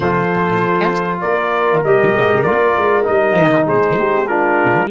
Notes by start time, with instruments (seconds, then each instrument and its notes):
0.00 tuba F3, trombone F4, horn A4, trumpet C5
1.21 tuba A#3, horn A#4, trumpet D5
1.83 tuba G3, trombone G4, trumpet D#5
2.12 tuba G#3
2.42 tuba A#3, trombone F4, trumpet D5
2.77 tuba G#3
3.03 tuba G3, trombone D#4, trumpet D#5
3.36 tuba D#3
3.66 tuba G#3, horn G#4, trumpet C5
3.98 horn G4
4.27 trombone D4, horn F4, trumpet A#4